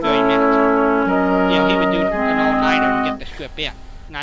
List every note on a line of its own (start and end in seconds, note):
0.00 1.05 A3
0.00 2.12 C#4
0.00 1.05 E4
0.00 1.08 C#5
1.05 2.10 F#3
1.05 2.10 A#4
1.05 3.19 D#5
2.10 3.17 G#3
2.10 3.18 C4
2.10 2.62 G#4
2.62 3.15 F#4